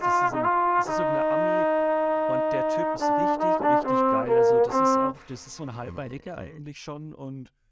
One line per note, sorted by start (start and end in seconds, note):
0.00 0.32 F4
0.33 0.43 D#4
0.43 0.86 F4
0.86 2.99 D#4
2.99 3.39 D4
3.39 3.60 D#4
3.62 3.83 D4
3.83 4.25 C4
4.25 4.68 A#3
4.71 5.14 C4